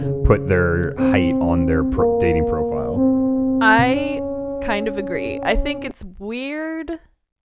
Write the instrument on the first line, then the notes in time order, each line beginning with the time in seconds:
tuba
0.00 C#3
0.97 C4
1.97 A#3
2.95 C4
3.91 C#4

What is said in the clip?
put their height on their pro- dating profile. I kind of agree. I think it's weird